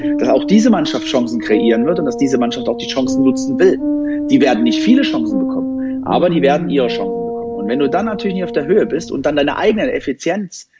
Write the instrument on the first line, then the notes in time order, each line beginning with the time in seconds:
tuba
0.00 D4
0.74 D#4
1.48 A#3
3.04 C4
3.78 D4
4.53 D#4
5.29 C4
6.07 F3
6.82 A#3